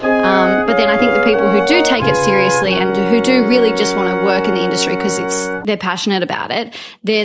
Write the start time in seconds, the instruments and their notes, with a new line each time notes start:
0.00 tuba C4, trombone G#4, horn D#5, trumpet G#5
0.31 trumpet F#5
0.66 tuba C#4, horn C#5, trumpet F5
0.99 tuba B3
1.32 tuba A#3, trombone C#4, trumpet F#5
1.71 trombone D#4
1.98 tuba C#3, trombone F4, horn B4, trumpet G#5
2.63 tuba F#3, trombone C#4, horn A#4
2.70 trumpet F#5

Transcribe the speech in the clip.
Um, but then I think the people who do take it seriously and who do really just want to work in the industry because it's, they're passionate about it, they're